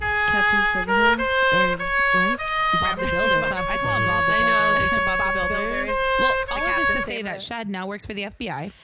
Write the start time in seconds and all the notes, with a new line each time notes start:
0.00 G#4
0.87 A#4
1.18 C5
1.79 C#5
2.37 D#5
2.97 C5
3.55 C#5
5.87 C5
6.47 C#5